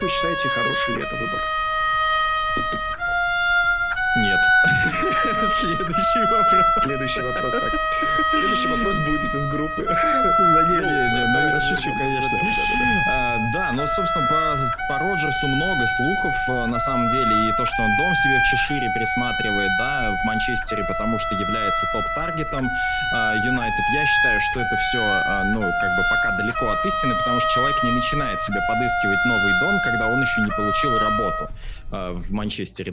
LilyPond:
\new Staff \with { instrumentName = "oboe" } { \time 4/4 \tempo 4 = 61 cis''4 dis''2 f''4 | fis''4 dis''4 e''4 dis''4~ | dis''2 e''4 fis''4 | gis''2 e''4 fis''4~ |
fis''4 e''4 g''4 fis''4~ | fis''4 e''2 fis''4 | gis''4 fis''4 f''4 dis''4~ | dis''4 f''2 dis''4 | }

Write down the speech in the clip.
вы считаете, хороший ли это выбор? Нет. Следующий вопрос. Следующий вопрос, так. Следующий вопрос будет из группы. Да не, не, не, ну я шучу, конечно. А, да, но, собственно, по, по Роджерсу много слухов, э, на самом деле, и то, что он дом себе в Чешире присматривает, да, в Манчестере, потому что является топ-таргетом а, Юнайтед, я считаю, что это все, а, ну, как бы пока далеко от истины, потому что человек не начинает себе подыскивать новый дом, когда он еще не получил работу в Манчестере.